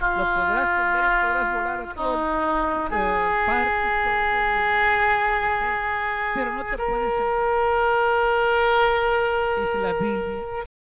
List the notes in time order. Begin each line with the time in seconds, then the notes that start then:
0.00 F4
1.96 D#4
2.90 G#4
6.78 A#4